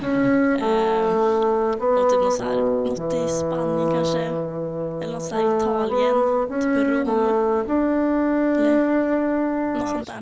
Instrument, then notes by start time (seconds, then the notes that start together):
bassoon
0.00 C#4
0.59 A3
1.79 B3
2.37 B2
2.96 E3
5.31 A3
5.88 B3
6.49 C#4
7.05 A3
7.67 D4